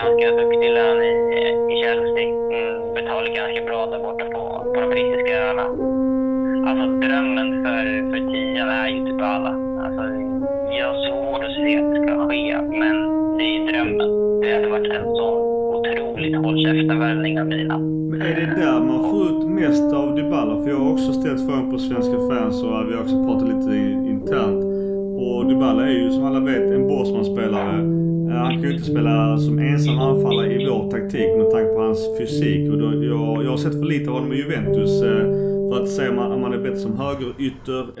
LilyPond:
\new Staff \with { instrumentName = "tuba" } { \time 4/4 \tempo 4 = 52 ais1 | b4 c'2.~ | c'4 cis'4 d'4 dis'4 | gis4 ais4 dis2 |
dis'4 d'4 c'4 b4 | c'4 g4 c'4 g4 | e4 d4 g4 a4 | d2 g2 | }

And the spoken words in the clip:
ganska duktig lön i, i Chelsea. Mm, betalar ganska bra där borta på, på de brittiska öarna. Alltså drömmen för, för tian är ju typ Dybala. Alltså, jag har svårt att se att det ska ske, men det är drömmen. Det hade varit en sån otroligt håll käften-värvning av Milan. Men är det där man får ut mest av Dybala? För jag har också ställt frågan på svenska fans och vi har också pratat lite internt. Och Dybala är ju som alla vet en Borsman-spelare. Eh, han kan ju inte spela som ensam anfallare i vår taktik med tanke på hans fysik. Och då, jag, jag har sett för lite av honom i Juventus. Eh, för att se om man, om man är bättre som högerytter